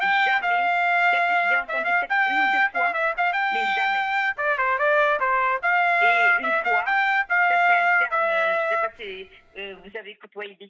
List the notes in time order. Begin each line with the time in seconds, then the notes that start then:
0.00 G5
0.42 F5
1.68 E5
1.84 F5
2.09 G5
2.74 F5
2.93 E5
3.17 F5
3.33 G5
4.37 D5
4.58 C5
4.78 D5
5.19 C5
5.62 F5
6.42 E5
6.64 F5
6.85 G5
7.29 F5
8.10 E5